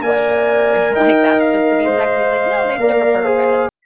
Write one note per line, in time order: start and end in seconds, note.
0.00 0.92 A#3
0.00 1.84 A#4
0.00 0.93 D5
0.00 0.94 G#5
0.93 1.86 D#4
0.93 2.78 D#5
0.93 1.40 G5
1.40 3.69 F5
1.84 2.77 G#3
1.84 2.76 C5
2.77 3.69 A#3
2.77 3.24 A#4
2.77 3.23 D5
3.23 3.69 G#4
3.23 3.69 C5